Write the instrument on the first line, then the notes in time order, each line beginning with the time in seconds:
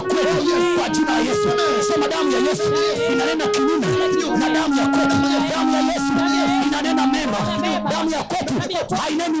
clarinet
0.00 F#4
0.41 F4
0.83 D#4
1.26 G#4
2.12 F#4
2.55 G#4
2.94 A#4
3.38 G#4
3.80 F#4
4.25 D#4
4.66 C#4
5.52 C4
5.92 C#4
6.80 C4
7.21 G#3